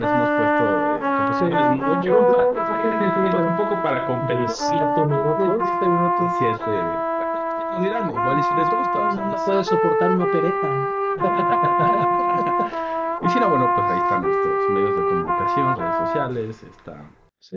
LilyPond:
\new Staff \with { instrumentName = "trombone" } { \time 4/4 \tempo 4 = 118 d'2 cis'4 d'8 cis'8 | b4 e'2.~ | e'4 d'4 e'4 f'4~ | f'4 e'2. |
f'2 e'4 a'4 | g'2 f'2~ | f'4 e'4 f'2 | g'2 f'4 e'4 | }